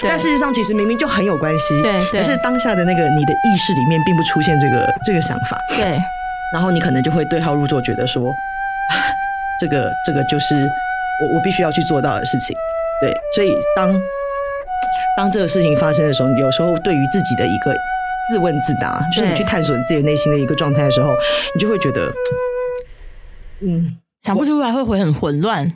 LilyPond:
\new Staff \with { instrumentName = "flute" } { \time 4/4 \tempo 4 = 84 b'4 cis''4 d''4 e''4 | fis''8 g''8 a''4 g''4 fis''4~ | fis''2.~ fis''8 g''8~ | g''4. fis''2~ fis''8~ |
fis''4. e''4 d''4 cis''8~ | cis''8 fis''4 d''4 e''4 fis''8~ | fis''2. e''4 | d''8 cis''8 d''4 cis''4 b'4 | }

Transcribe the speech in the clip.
但事实上，其实明明就很有关系，对对。可是当下的那个你的意识里面并不出现这个这个想法，对。然后你可能就会对号入座，觉得说，啊，这个这个就是我我必须要去做到的事情，对。所以当。当这个事情发生的时候，你有时候对于自己的一个自问自答，就是你去探索你自己内心的一个状态的时候，你就会觉得，嗯，想不出来，会会很混乱。